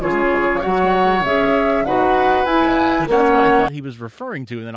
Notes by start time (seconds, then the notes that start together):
0.00 C#3 F4 G#4 C#5
0.60 F#3 F#4 C#5 F#5
1.24 C#4 G#4 E5
1.85 D#4 F#4 B4 F#5
2.45 E4 G#5
3.06 A#3 C#4 C#5 F#5